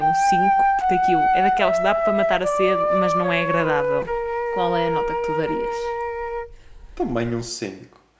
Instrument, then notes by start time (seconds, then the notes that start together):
flute
0.00 G5
0.79 F#5
1.59 E5
2.42 D5
3.23 C#5
3.63 B4
4.06 A#4